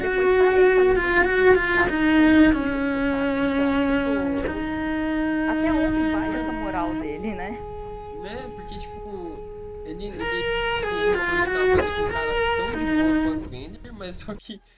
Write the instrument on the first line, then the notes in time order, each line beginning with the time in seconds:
cello
0.00 F#4
0.95 F4
1.24 F#4
1.55 F4
1.89 D#4
2.52 C#4
4.46 D#4
7.00 G#4
10.20 A#4
10.82 G#4
11.14 F4
11.46 F#4
11.80 G#4
12.10 A#4
12.73 D#4